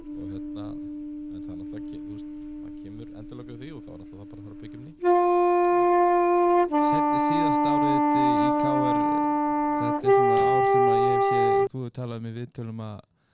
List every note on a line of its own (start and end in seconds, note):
0.00 4.99 D4
4.99 6.66 F4
6.67 10.01 D4
10.02 11.67 G4